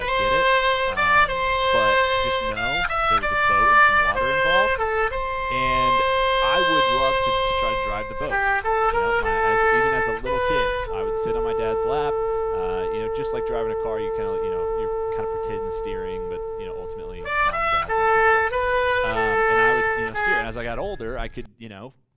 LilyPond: \new Staff \with { instrumentName = "oboe" } { \time 4/4 \tempo 4 = 94 c''4. d''8 c''2 | f''8 e''8 d''4. c''4 a'8 | c''1~ | c''4 g'8 a'8 ais'8 a'4. |
b'4 a'2.~ | a'1~ | a'2. d''8 e''8 | a'4 b'4 a'4. gis'8 | }